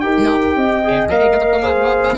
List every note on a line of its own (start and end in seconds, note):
0.00 0.55 D#4
0.00 0.82 G4
0.00 0.56 A#4
0.00 1.07 G5
0.55 1.09 C4
0.55 1.62 D#5
0.83 1.09 G#4
1.09 2.16 A#3
1.09 1.62 A#4
1.09 2.16 F5
1.62 2.16 G#4
1.62 2.16 C5